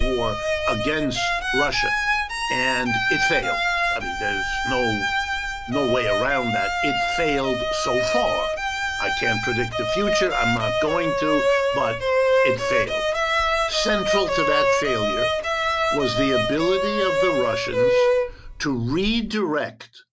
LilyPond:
\new Staff \with { instrumentName = "violin" } { \time 4/4 \tempo 4 = 105 dis''2 f''8 fis''8 gis''4 | ais''4 g''4 f''4 g''4~ | g''2 dis''4 f''4~ | f''4 dis''2 g''4~ |
g''4 dis''4 f''8 dis''8 cis''4~ | cis''4 c''4 cis''8 dis''8 e''4 | dis''4 cis''4 dis''4 e''4 | dis''4 cis''2 b'4 | }